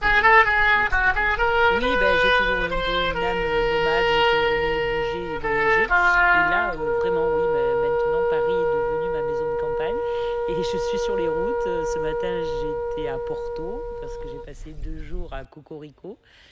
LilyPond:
\new Staff \with { instrumentName = "oboe" } { \time 4/4 \tempo 4 = 133 gis'8 a'8 gis'4 fis'8 gis'8 ais'4 | b'2 c''4 ais'4~ | ais'1 | a'4 f'2 ais'4~ |
ais'1~ | ais'1~ | ais'1~ | ais'1 | }